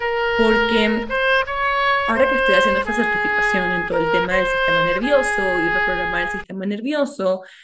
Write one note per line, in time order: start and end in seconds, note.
0.00 1.06 A#4
1.09 1.44 C5
1.46 2.15 C#5
2.15 2.85 C5
2.85 3.91 G#4
3.91 4.27 A#4
4.30 5.01 C5
5.02 6.44 G#4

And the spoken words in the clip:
porque ahora que estoy haciendo esta certificación en todo el tema del sistema nervioso y reprogramar el sistema nervioso,